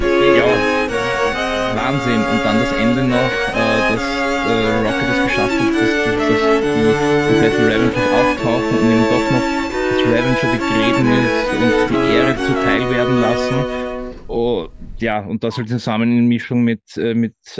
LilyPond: <<
  \new Staff \with { instrumentName = "violin" } { \time 4/4 \tempo 4 = 136 cis''4 gis''4 fis''2 | f''2. fis''4 | gis''4 f''2 fis''4 | gis''8 a''16 gis''16 fis''4 e''4 fis''4~ |
fis''2 gis''4 a''4~ | a''2. gis''4 | a''8 gis''16 a''16 gis''4 fis''4 e''4 | fis''8 e''8 dis''2. | }
  \new Staff \with { instrumentName = "violin" } { \time 4/4 gis'2 cis''4 dis''4 | cis''1 | dis''4 cis''2.~ | cis''4 a'2.~ |
a'2 b'4 cis''4~ | cis''2 b'2 | cis''4 b'4. a'8 gis'4 | fis'1 | }
  \new Staff \with { instrumentName = "viola" } { \time 4/4 f'4 dis'4 ais'4 gis'4~ | gis'2. ais'4 | gis'2. cis'4 | fis'8 e'4 d'4 cis'8 d'4~ |
d'8 e'8 fis'8 e'8 d'4 e'4~ | e'2 fis'4 e'4~ | e'2 dis'4 e'4 | cis'4 b2. | }
  \new Staff \with { instrumentName = "cello" } { \time 4/4 cis'4 c'4 ais4 c'4 | cis'2. c'8 ais8 | c'4 cis'4. b8 ais8 b8 | cis'4 d'4 a4 d4~ |
d4 d'8 cis'8 b4 a4~ | a4 cis'4 dis'4 e'4 | cis'4 gis8 a8 b4 cis'4 | ais4 b2. | }
>>